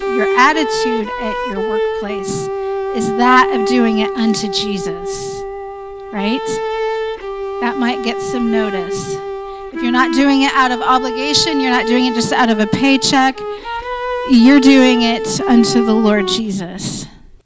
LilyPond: \new Staff \with { instrumentName = "violin" } { \time 4/4 \tempo 4 = 117 g'4 a'4 b'4 a'4 | g'1~ | g'1 | a'2 g'2~ |
g'2. e'4 | a'1~ | a'2 gis'8 ais'8 b'4 | a'2 g'4. fis'8 | }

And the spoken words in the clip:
your attitude at your workplace is that of doing it unto Jesus, right? That might get some notice. If you're not doing it out of obligation, you're not doing it just out of a paycheck, you're doing it unto the Lord Jesus.